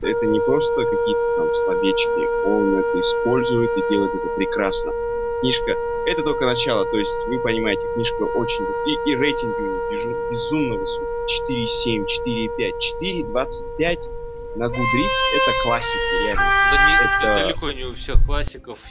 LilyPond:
\new Staff \with { instrumentName = "oboe" } { \time 4/4 \tempo 4 = 110 ais'1~ | ais'1~ | ais'1~ | ais'1~ |
ais'1~ | ais'1~ | ais'2. c''4~ | c''4 ais'4 g'2 | }